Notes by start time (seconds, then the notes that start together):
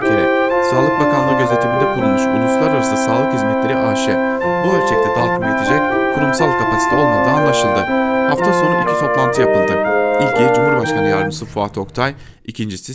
0.00 E4 G4 C5 G5
0.49 F4 A5
0.73 E4
0.96 D4 D5
1.25 C4
1.47 A#3 G5
1.74 G3
1.96 C4 E4 C5
4.39 F3 F4 A5
4.68 G3
4.91 A3
5.17 F3
5.40 C4 E4 G5
5.65 D4 F4
5.90 E4 G4
6.14 C4 E4
6.38 F4 A5
6.63 E4
6.89 D4 D5
7.15 C4
7.35 A#3 G5
7.87 C4 E4 C5
8.37 F3 F4 A5
8.83 A#3 A#4 D5
9.34 G3 D#4 D#5
9.84 G#3 C5 F5
10.32 A#3 D4 A#4
10.81 D#3 A#3 G5